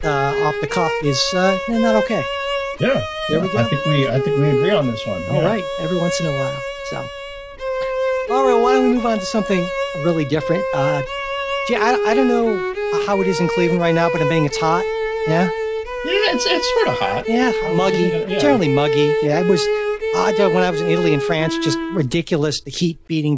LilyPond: \new Staff \with { instrumentName = "violin" } { \time 4/4 \tempo 4 = 87 gis'4 ais'8 cis''4 c''8 cis''4 | dis''4 cis''4 gis'4 cis''4~ | cis''2. c''4 | gis'4 cis''2 c''4 |
cis''4 gis'4 fis'8 gis'8 ais'4 | b'4 a'2 b'4~ | b'4 a'4. gis'8 a'4 | gis'4 a'4 gis'4 e'4 | }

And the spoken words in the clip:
uh, off the cuff is uh, not okay. Yeah, there yeah, we go. I think we I think we agree on this one. All yeah. right, every once in a while. So, all right, why don't we move on to something really different? Uh, gee, I I don't know how it is in Cleveland right now, but I'm betting it's hot. Yeah. Yeah, it's it's sort of hot. Yeah, muggy. Gonna, yeah. Generally muggy. Yeah, it was. Uh, when I was in Italy and France, just ridiculous. The heat beating